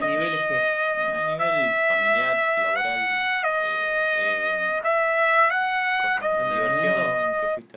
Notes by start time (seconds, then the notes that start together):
0.00 D#5
1.38 E5
2.76 F#5
3.43 D#5
4.83 E5
5.50 F#5
6.21 D#5